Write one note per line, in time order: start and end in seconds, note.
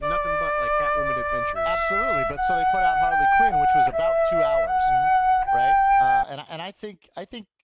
0.01 1.54 D5
1.54 2.32 E5
2.35 3.10 F#5
3.10 3.49 G5
3.50 3.89 F#5
3.92 4.66 E5
4.66 5.44 F#5
5.45 6.23 G5